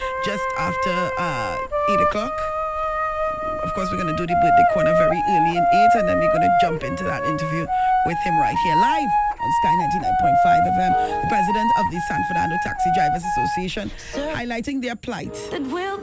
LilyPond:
\new Staff \with { instrumentName = "flute" } { \time 4/4 \tempo 4 = 141 c''1 | d''4 dis''2.~ | dis''2 f''4 dis''4 | gis''4 f''4 dis''4 f''8. ais'16 |
cis''2 fis''4 gis''4 | ais''4 gis''4 ais''4 gis''8 fis''8 | f''4 fis''4 gis''4 ais''4 | gis''2 fis''4 gis''4 | }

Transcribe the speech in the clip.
just after uh, 8 o'clock. Of course, we're going to do the birthday corner very early in 8, and then we're going to jump into that interview with him right here live on Sky 99.5 FM. The president of the San Fernando Taxi Drivers Association highlighting their plight.